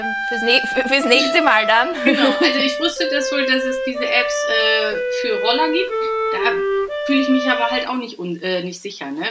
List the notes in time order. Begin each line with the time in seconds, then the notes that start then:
0.00 G5
0.99 E5
1.95 D5
2.96 C5
3.93 D5
4.91 B4
5.89 A4
6.38 G4
6.88 D5